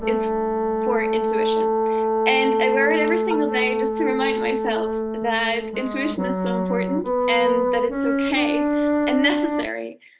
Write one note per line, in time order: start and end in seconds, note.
0.00 5.72 A3
5.72 6.16 G#3
6.16 7.03 F#3
7.03 7.89 B3
7.89 8.33 C#4
8.33 9.65 D4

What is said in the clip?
is for intuition. And i wear it every single day just to remind myself that intuition is so important and that it's okay and necessary